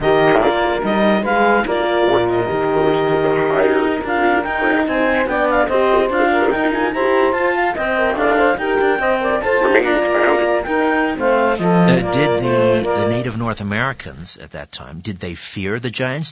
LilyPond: <<
  \new Staff \with { instrumentName = "clarinet" } { \time 4/4 \tempo 4 = 145 dis''4 d''4 dis''4 f''4 | d''4. dis''2~ dis''8~ | dis''4.~ dis''16 f''4 g''4 gis''16~ | gis''8. g''8 f''8 dis''4 f''4 g''16~ |
g''16 gis''8 ais''4 a''4 g''4 f''16~ | f''8. g''2 a''4 ais''16~ | ais''4.~ ais''16 g''4~ g''16 f''4 | dis''4 d''4 c''4 d''4 | }
  \new Staff \with { instrumentName = "saxophone" } { \time 4/4 ais'2. b'4 | ais'1~ | ais'2.~ ais'8. c''16~ | c''8. d''4 c''4. ais'8.~ |
ais'8. c''4. f''8 dis''4 d''16~ | d''16 c''8 ais'4 dis''8 d''8 c''4 d''16~ | d''4.~ d''16 ais'4~ ais'16 c''4 | a'4 ais'4 c''4 ais'4 | }
  \new Staff \with { instrumentName = "horn" } { \time 4/4 g'4 f'4 dis'4 gis'4 | f'2 g'2~ | g'4.~ g'16 f'4 dis'4~ dis'16~ | dis'8. d'4 g'4 f'4 dis'16~ |
dis'16 f'8 g'4 f'4 c''8 ais'8 a'16~ | a'8. g'4 c''8 ais'8 a'8 g'8 f'16~ | f'4.~ f'16 dis'4~ dis'16 c'4 | f'1 | }
  \new Staff \with { instrumentName = "cello" } { \time 4/4 dis4 ais4 g4 gis4 | ais4 ais,4 dis2~ | dis8. dis'4 d'4 dis'4 c'16~ | c'8. b4 c'4 d'4 dis'16~ |
dis'8. e'4 f'4 c'4 d'16~ | d'8. dis'8 d'8 c'4 f'8 dis'8 d'16~ | d'16 ais4. dis'4~ dis'16 a4 | f4 ais4 a4 ais4 | }
>>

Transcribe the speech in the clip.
constantly in, in, in the reports, it refers to the higher degree of craftsmanship uh, so associated with the um, remains found in these mounds. Uh, did the the native North Americans at that time did they fear the giants?